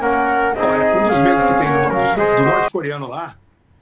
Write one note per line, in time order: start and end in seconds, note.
0.00 0.54 A#3
0.00 0.55 C#4
0.00 0.55 A#4
0.00 0.54 F#5
0.54 1.09 C4
0.54 1.12 D#4
0.54 1.64 G#4
0.54 1.08 D#5
1.08 1.36 C#4
1.08 2.17 C#4
1.08 1.62 F5
1.36 1.63 C4
1.62 1.89 A#3
1.62 1.89 C#5
1.62 1.89 F#5
1.89 2.16 F#3
1.89 2.16 A#4
1.89 2.16 F5
2.16 2.68 G#3
2.16 2.44 G#4
2.16 2.68 C5
2.16 2.68 D#5
2.44 2.68 F#4